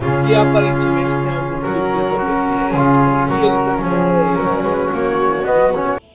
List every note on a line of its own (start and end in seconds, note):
0.00 1.63 C#3
0.00 2.17 C#4
0.00 1.64 F4
0.00 1.62 G#4
1.62 2.73 F#3
1.62 2.19 F#4
1.62 2.70 A#4
2.17 4.35 C#4
2.17 2.71 F#4
2.70 3.28 C#3
2.70 3.29 F4
2.70 3.25 G#4
3.28 3.81 F#3
3.28 3.78 F#4
3.28 3.83 A#4
3.78 4.36 F3
3.78 5.42 C#4
3.86 4.34 G#4
4.34 4.62 F#3
4.34 5.98 F#4
4.34 4.62 A#4
4.62 4.89 G#3
4.62 4.90 B4
4.92 5.43 A#3
4.92 5.44 C#5
5.43 5.97 B3
5.43 5.72 B3
5.43 5.72 D#5
5.75 5.98 C#4
5.75 5.98 C#5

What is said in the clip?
que aparentemente tem algum filho desobediente. Bom dia, Lisandreia, seja bem-vinda,